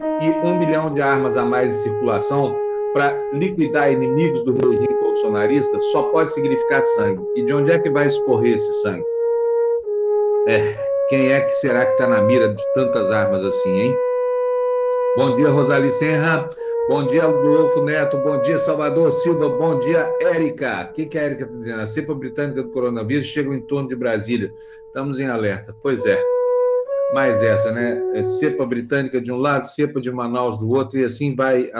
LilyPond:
\new Staff \with { instrumentName = "horn" } { \time 4/4 \tempo 4 = 67 dis'4 gis'2. | ais'4 gis'2 ais'4 | gis'2 ais'4 gis'4 | cis''4 c''4 cis''4 b'4~ |
b'2~ b'8 ais'8 b'4 | cis''4 b'2 a'4~ | a'1~ | a'4 b'4 cis''4 fis'4 | }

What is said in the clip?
e um milhão de armas a mais em circulação para liquidar inimigos do regime bolsonarista só pode significar sangue. E de onde é que vai escorrer esse sangue? É, quem é que será que está na mira de tantas armas assim, hein? Bom dia, Rosali Senra. Bom dia, Rodolfo Neto. Bom dia, Salvador Silva. Bom dia, Érica. O que, que a Érica está dizendo? A cepa britânica do coronavírus chega em torno de Brasília. Estamos em alerta. Pois é. Mais essa, né? É cepa britânica de um lado, cepa de Manaus do outro, e assim vai a